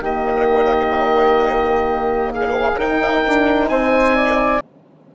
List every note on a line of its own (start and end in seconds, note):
0.00 2.77 D#3
0.00 2.77 A#3
0.00 2.32 G4
0.00 2.33 D#5
2.33 2.77 G#4
2.33 2.79 F5
2.77 3.24 D#4
2.77 4.61 D#4
2.77 3.69 A#4
2.77 3.68 G5
3.27 3.69 D4
3.68 4.61 C4
3.68 4.15 C5
3.68 4.60 G#5
4.15 4.61 D5